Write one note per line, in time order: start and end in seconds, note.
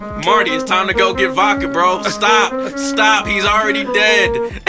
0.00 0.22 G#3
0.25 0.46 A#3
0.46 0.67 C4
0.67 0.89 G#3
0.93 1.13 A#3
1.13 1.35 C4
1.35 1.79 C#4
1.79 2.24 G#3
2.24 2.46 A#3
2.48 2.70 C4
2.70 3.15 C#4
3.18 3.62 G#3
3.62 3.84 C#4
3.84 4.05 B3
4.05 4.49 A#3